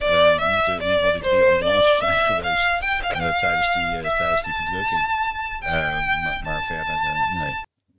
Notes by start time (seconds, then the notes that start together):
0.00 D5
0.38 E5
0.80 D5
1.22 C5
1.61 D5
2.00 E5
2.43 F5
2.81 G5
3.02 F5
3.14 F5 G5
4.04 E5
4.43 A5
5.61 G5
6.44 A5